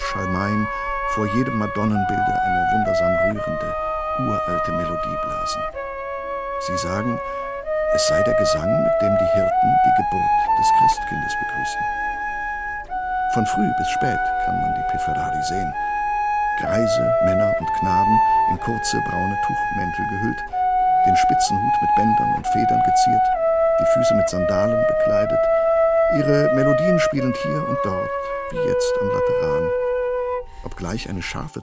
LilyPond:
\new Staff \with { instrumentName = "flute" } { \time 4/4 \tempo 4 = 63 cis''2 fis''4 e''8 dis''8~ | dis''2 cis''2 | dis''4 e''4 fis''8 gis''8 a''8 gis''8~ | gis''4. fis''2~ fis''8~ |
fis''8 gis''4 e''4 a''4 gis''8~ | gis''4. fis''4 gis''4 fis''8~ | fis''8 e''4 dis''4 e''4 dis''8~ | dis''8 cis''4. b'2 | }